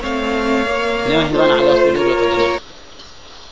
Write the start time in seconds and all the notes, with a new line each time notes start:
0.00 A3 C4 C#5 F5
0.66 A#3
1.29 A3 F4 C5
1.95 A#3 A#4 C#5